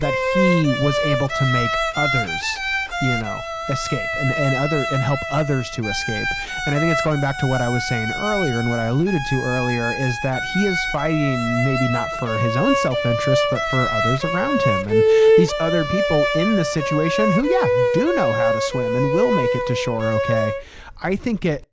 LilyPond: \new Staff \with { instrumentName = "violin" } { \time 4/4 \tempo 4 = 93 c''4 d''4 e''4 f''8 g''16 a''16 | g''8 f''8 e''2.~ | e''4 g''4 fis''8 e''8 fis''4~ | fis''2 gis''2 |
fis''4 e''2 cis''4 | d''4 e''4 cis''4 a'4 | d''2 cis''4 b'4 | cis''4 b'2 cis''4 | }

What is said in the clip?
that he was able to make others you know escape and, and other and help others to escape. And I think it's going back to what I was saying earlier and what I alluded to earlier is that he is fighting maybe not for his own self-interest, but for others around him. And these other people in the situation who, yeah, do know how to swim and will make it to shore okay. I think it